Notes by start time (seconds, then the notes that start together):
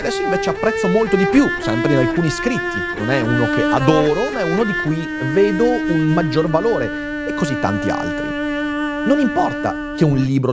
0.01 G4
0.56 A4
1.06 G4
1.36 F4
1.61 E4
2.16 F4
3.00 D#4
3.25 D4
3.78 C4
4.06 G#4
4.33 G4
4.61 F4
4.87 D#4
6.47 D4